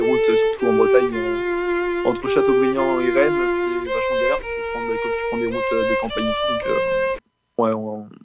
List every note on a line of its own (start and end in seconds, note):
0.00 0.55 A4
0.59 1.12 G4
1.12 2.22 F4
2.24 2.76 G4
2.76 3.85 F4
3.85 4.40 C5
4.42 5.50 A#4
5.50 6.05 C5
6.09 6.62 D5
6.62 7.17 C5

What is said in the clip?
routes, surtout en Bretagne. Euh, entre Châteaubriand et Rennes, c'est vachement galère si tu prends, bah, comme tu prends des routes euh, de campagne et tout. Donc ouais, on,